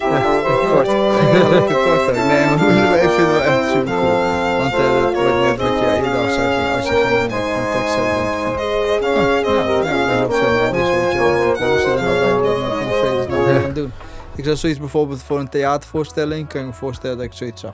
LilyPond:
<<
  \new Staff \with { instrumentName = "violin" } { \time 4/4 \tempo 4 = 140 e''2 d''2 | e''4 a''4 f''4 g''4~ | g''4 f''2. | cis''4 dis''4 f''2 |
g''4 gis''2. | dis''4 f''4 dis''4 f''4 | g''4 gis''2 fis''4 | f''4 dis''2 cis''4 | }
  \new Staff \with { instrumentName = "saxophone" } { \time 4/4 g'4 c''4 b'2 | c''4 a'2 d''4 | c''8 g'8 a'2 c''4 | ais'4 gis'2. |
ais'4 c''2.~ | c''4 cis''4 c''8 ais'8 gis'4 | cis''4 c''4 cis''8 c''8 ais'8 c''8 | cis''2 c''4 gis'4 | }
  \new Staff \with { instrumentName = "horn" } { \time 4/4 e'8 f'8 g'2.~ | g'4 e'4 f'2 | e'4 c'2 f'4~ | f'4 dis'4 cis'2~ |
cis'4 dis'2. | gis'2~ gis'8 g'8 f'8 dis'8 | cis'8 dis'8 f'2 fis'4 | gis'4. dis'8 gis'8 fis'8 f'4 | }
  \new Staff \with { instrumentName = "bassoon" } { \time 4/4 c8 d8 e8 f8 g2 | c'4 cis'4 d'4 ais4 | c'4 f2 a4 | ais4 c'4 cis'2 |
ais4 gis2.~ | gis4 cis'4 c'4 cis'8 c'8 | ais4 f4 ais4 dis4 | f8 fis8 gis2 cis4 | }
>>